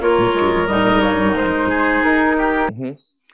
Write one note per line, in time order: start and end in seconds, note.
0.00 0.33 A#3
0.00 0.68 F4
0.00 1.69 A#4
0.00 0.67 C#5
0.33 0.66 G#3
0.66 1.34 G3
0.66 2.69 D#4
0.66 1.00 D#5
1.00 1.34 C#5
1.34 2.01 G#3
1.34 2.03 C5
1.69 2.36 G#4
2.03 2.69 D#4
2.03 2.69 A#4
2.37 2.69 G4